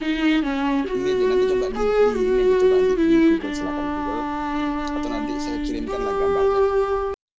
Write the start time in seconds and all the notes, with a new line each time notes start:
0.01 D#4
0.43 C#4
0.87 F#4
1.75 G#4
2.14 F#4
2.96 E4
3.42 D4
5.87 G4